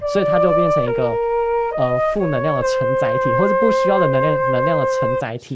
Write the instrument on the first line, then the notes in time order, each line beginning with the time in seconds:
flute
0.00 D5
0.87 A#4
1.72 D#5
2.18 C#5
2.62 C5